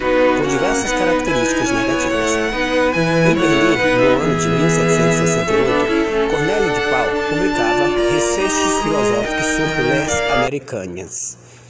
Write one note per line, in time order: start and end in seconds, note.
0.00 0.43 B3
0.00 0.42 D#4
0.00 0.81 F#4
0.00 0.41 B4
0.42 0.85 A#3
0.42 0.84 C#4
0.42 1.25 F#5
0.85 1.26 B3
0.85 1.26 D#4
0.85 1.65 B4
1.25 2.51 E4
1.25 1.45 E4
1.25 2.09 G#5
1.45 1.65 D#4
1.65 1.86 C#4
1.65 2.49 C#5
1.91 2.12 B3
2.09 2.53 A3
2.09 2.92 F#5
2.51 2.95 B3
2.51 2.93 D#4
2.51 3.34 B4
2.92 3.37 E3
2.92 3.78 E4
2.92 3.34 G#5
3.34 3.78 A3
3.34 3.75 C#5
3.34 3.98 F#5
3.75 4.20 B3
3.75 4.19 D#4
3.75 4.17 B4
3.98 6.29 E5
4.19 5.47 E3
4.19 5.45 B3
4.19 5.45 G#4
5.46 5.65 A3
5.46 5.66 C#4
5.46 7.55 A4
5.65 5.86 B3
5.65 5.87 D4
5.87 6.07 C#4
5.87 6.08 E4
6.07 6.28 A3
6.07 6.32 C#4
6.29 7.97 D4
6.29 7.53 D4
6.29 7.13 F#5
7.15 7.96 A5
7.53 8.37 F4
7.53 8.40 D5
7.96 8.38 A#3
7.96 9.22 A#5
8.38 8.80 D#4
8.38 8.82 G4
8.38 10.06 D#5
8.80 9.22 G#3
8.80 9.21 G#4
9.21 9.65 D#4
9.21 10.26 A#4
9.21 10.08 G5
9.65 10.07 D#3
10.06 10.48 A#3
10.06 10.48 D5
10.06 10.48 F5
10.30 10.48 G#4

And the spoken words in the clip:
com diversas características negativas. Em Berlim, no ano de 1768, Cornélio de Paul publicava Recherches philosophiques sur les Américains